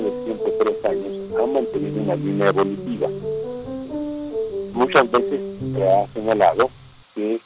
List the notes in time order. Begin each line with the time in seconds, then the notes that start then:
0.00 B3
0.37 A3
0.86 G3
1.29 A3
1.72 D3
2.56 G3
2.75 F#3
2.99 G3
3.21 A3
3.43 B3
3.65 C4
3.89 D4
4.31 A3
4.50 G3
4.73 F#3
5.15 G3
5.59 C3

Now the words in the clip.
de 103 años ha mantenido una línea evolutiva. Muchas veces se ha señalado que